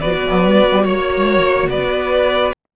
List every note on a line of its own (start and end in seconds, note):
0.00 0.83 B3
0.00 2.53 F#4
0.00 0.83 B4
0.00 0.84 D5
0.83 1.68 A#3
0.83 1.67 C#5
0.83 1.69 C#5
1.68 2.53 B3
1.68 2.53 B4
1.68 2.53 D5